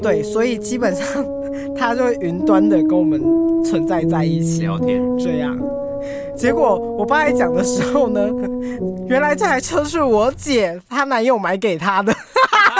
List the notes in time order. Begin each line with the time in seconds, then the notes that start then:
0.00 G#3
0.80 C#4
2.39 D#4
3.22 E4
3.98 E3
4.79 B3
5.59 C#4
6.43 A#3
7.25 B3
8.78 F#3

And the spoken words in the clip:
对，所以基本上她就会云端的跟我们存在在一起聊天。这样，结果我爸在讲的时候呢，原来这台车是我姐她男友买给她的，